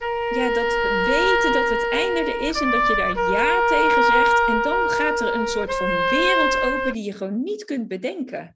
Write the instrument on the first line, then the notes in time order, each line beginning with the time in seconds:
oboe
0.00 A#4
2.54 D5
3.15 A#4
5.67 C5